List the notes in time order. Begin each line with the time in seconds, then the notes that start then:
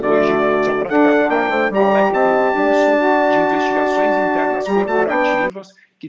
0.00 D3 A3 F#4 D5
0.87 D4 A4 F#5
1.29 A#3 A#4 G5
1.49 A3 C5
1.69 G3 G4 D5 A#5
2.12 C4 D#5 A5
2.52 D4 D5
2.97 F#4
4.65 G3 G4 A#5
4.86 A3 F#4 A5
5.06 B3 D4 G5